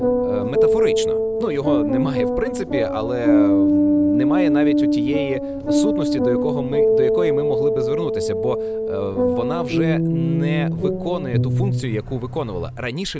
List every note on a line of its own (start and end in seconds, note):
0.00 0.52 B3
0.52 1.60 A3
1.63 1.88 D4
1.88 2.13 C4
2.13 2.67 B3
2.70 3.22 C#4
3.22 5.11 D4
5.11 5.65 C#4
5.66 6.18 D4
6.18 6.71 B3
6.71 9.14 A3
9.15 9.69 B3
9.69 10.77 E3
10.80 11.32 F#3
11.32 11.86 B2